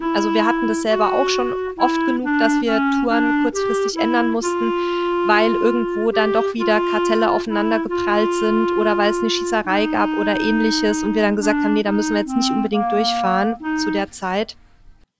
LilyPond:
\new Staff \with { instrumentName = "clarinet" } { \time 4/4 \tempo 4 = 137 e'2 fis'2 | e'4 d'4 cis'4 d'4 | g'4 e'4 f'2~ | f'2 g'4 f'4~ |
f'4 e'4 f'2~ | f'2 dis'2~ | dis'2 d'4 dis'4 | c'4 ais2 dis'4 | }